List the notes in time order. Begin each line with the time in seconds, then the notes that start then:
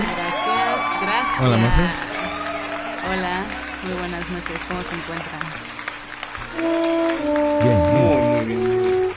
0.00 D4
6.53 E4
7.17 D4
8.49 F#4